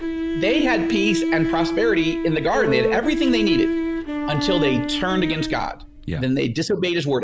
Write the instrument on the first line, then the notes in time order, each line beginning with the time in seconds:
viola
0.00 E4
2.50 A3
3.03 E4
4.05 D4
5.06 D#4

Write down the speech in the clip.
they had peace and prosperity in the garden. They had everything they needed until they turned against God. Yeah. Then they disobeyed his word.